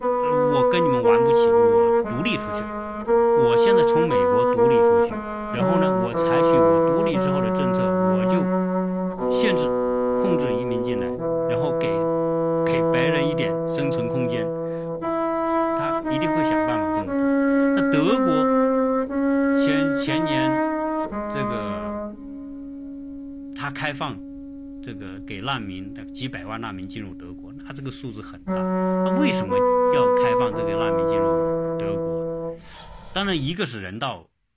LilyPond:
\new Staff \with { instrumentName = "bassoon" } { \time 4/4 \tempo 4 = 59 b4 ais4 gis4 ais4 | b8 ais8 gis8 fis8 e4 fis4~ | fis4 b,2 e4~ | e2~ e8. e'4 dis'16~ |
dis'8. cis'4 c'4 cis'4 dis'16~ | dis'8. gis4 cis'2~ cis'16~ | cis'1 | fis4 b4 e2 | }